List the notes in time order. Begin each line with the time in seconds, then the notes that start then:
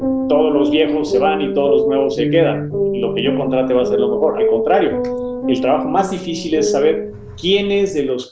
0.00 C4
0.51 D4
1.09 G3
1.64 A3
2.16 D3
2.72 G3
3.23 C4
3.82 G#3
4.36 A3
4.90 B3
5.42 C4
5.95 F#3
6.54 G#3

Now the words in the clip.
todos los viejos se van y todos los nuevos se quedan. Lo que yo contrate va a ser lo mejor. Al contrario, el trabajo más difícil es saber quiénes de los